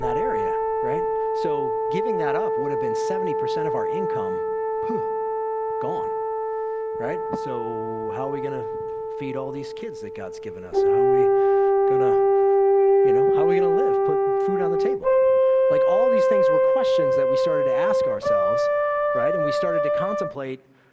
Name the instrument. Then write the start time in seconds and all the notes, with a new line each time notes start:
horn
0.00 A4
10.72 G4
15.02 C5
18.21 D5